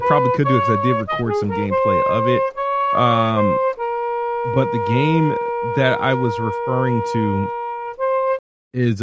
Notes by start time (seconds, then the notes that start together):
0.00 B4
0.42 C#5
1.07 D#5
1.25 G#4
1.48 A#4
1.69 C5
2.54 C#5
3.33 C5
3.76 A#4
7.97 C5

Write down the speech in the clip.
probably could do it because I did record some gameplay of it. Um, but the game that I was referring to is